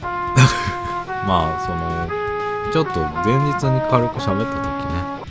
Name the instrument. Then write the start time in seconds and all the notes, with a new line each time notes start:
trombone
0.02 F4
1.07 F#4
2.08 G#4
2.85 F#4
3.14 F4
3.62 D#4
4.16 C#4